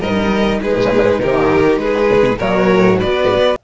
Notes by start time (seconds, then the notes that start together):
0.00 G3 D#4 A#4 D#5
0.61 G#3 G#4 B4
1.20 D#3 G4 A#4
1.76 G#3 G#4 B4
2.38 F#3 F#4 A#4 C#5
2.99 B3 B4 D5